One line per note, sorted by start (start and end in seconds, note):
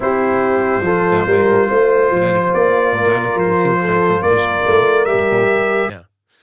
0.00 0.81 C4
0.00 0.85 E4
0.00 0.84 G4
0.00 2.53 C5
0.81 1.23 F3
0.81 5.07 F4
0.81 1.26 A4
1.26 1.69 G3
1.26 1.68 A#4
1.68 2.10 A3
1.68 2.93 C5
2.10 2.53 F3
2.53 3.35 A#3
2.53 3.38 D5
2.93 3.78 A#4
3.35 4.19 F3
3.35 4.22 C5
3.80 4.23 A4
4.21 4.63 A#3
4.21 5.90 A#4
4.21 5.05 D5
4.66 5.06 A3
5.05 5.90 G3
5.05 5.90 G4
5.05 5.89 E5